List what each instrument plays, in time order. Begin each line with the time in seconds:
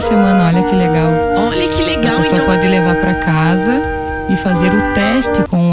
0.00 bassoon A#3, clarinet G#4, oboe B4, flute F5
0.28 bassoon G#3
0.49 bassoon A#3, clarinet D4, oboe A#4, flute F#5
0.77 clarinet D#4
1.01 flute F5
1.26 clarinet D4
1.49 bassoon D#3, clarinet D#4, flute D#5
2.01 flute G5
4.45 bassoon B3, clarinet D4, oboe G4
4.97 bassoon C4, clarinet C4, flute D#5
5.22 bassoon A#3, clarinet D4, flute D5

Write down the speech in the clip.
semana, olha que legal. Olha que legal, a pessoa então. pode levar para casa e fazer o teste com